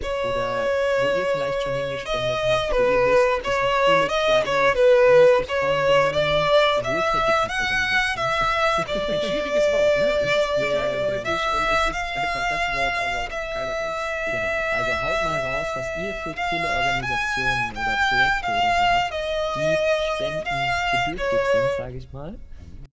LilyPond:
\new Staff \with { instrumentName = "violin" } { \time 4/4 \tempo 4 = 88 cis''2. dis''4 | b'4 cis''4 dis''8 cis''8 b'4 | cis''4 d''4 e''4 fis''4 | e''4 d''2.~ |
d''8 e''4 f''2 e''8~ | e''1 | f''4 gis''4 g''4 f''4 | dis''2 f''4 cis''4 | }